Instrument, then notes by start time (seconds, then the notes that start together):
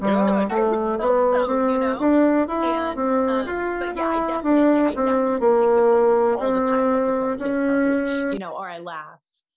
bassoon
0.00 G3
0.49 A3
1.00 B3
1.46 C4
1.99 D4
2.47 E4
2.96 C4
3.45 F4
3.95 E4
4.43 D4
4.95 C4
5.40 A#3
6.39 C4
7.38 C#4